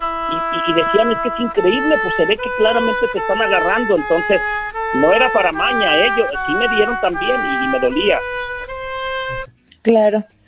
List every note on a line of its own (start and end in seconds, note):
0.00 1.55 E4
1.56 2.35 A4
2.38 3.16 B4
3.16 3.95 A4
3.96 4.73 G#4
4.73 5.52 A4
5.53 6.32 G4
6.32 7.11 F#4
7.13 7.89 G4
7.89 8.67 B4
8.67 9.46 C5